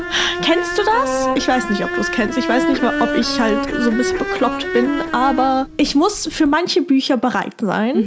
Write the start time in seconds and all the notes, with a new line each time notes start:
0.00 F4
0.92 C4
1.37 F4
2.29 E4
2.77 D4
3.22 C#4
3.70 D4
3.91 F#4
4.17 G4
4.39 C#4
4.62 F#4
4.85 E4
5.08 D#4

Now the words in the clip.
Kennst du das? Ich weiß nicht, ob du es kennst. Ich weiß nicht, ob ich halt so ein bisschen bekloppt bin, aber ich muss für manche Bücher bereit sein.